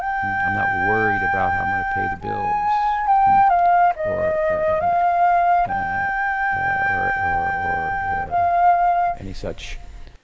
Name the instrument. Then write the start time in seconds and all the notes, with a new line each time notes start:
flute
0.00 G5
2.21 G#5
3.07 G5
3.49 F5
3.95 D#5
4.80 F5
5.67 G5
8.29 F5